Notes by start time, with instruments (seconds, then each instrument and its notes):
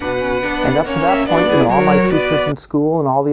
0.00 cello B2, viola D4, violin B4 F#5
0.19 viola C#4
0.42 cello B3, viola D4
0.84 cello A#3, viola C#4, violin C#5
1.08 violin E5
1.26 cello B3, viola D4, violin F#4 D5
1.48 viola E4, violin G#4
1.68 cello F#3, viola F#4, violin A#4 C#5
2.10 cello B3, violin B4 D5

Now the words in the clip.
And up to that point, you know, all my teachers in school and all the